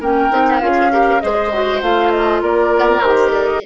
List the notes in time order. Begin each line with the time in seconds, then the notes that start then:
0.00 A#3 C#4 A#4 G5
0.30 C4 D#4
0.60 C#4 F4 G#4 F5
0.91 G4 A#4
1.20 G#3 G#4 C5 D#5
1.52 F#4
1.81 A3 F4 F5
2.10 D#5
2.42 A#3 A#4 D5
3.00 D#3 G4 C5
3.33 D5
3.46 D#5